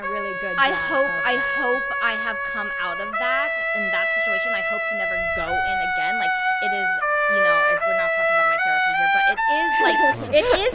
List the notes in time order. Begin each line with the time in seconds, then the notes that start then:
0.01 C#5
3.12 E5
5.46 F#5
7.00 D5
7.80 E5
8.58 F#5
8.94 G5
9.36 A5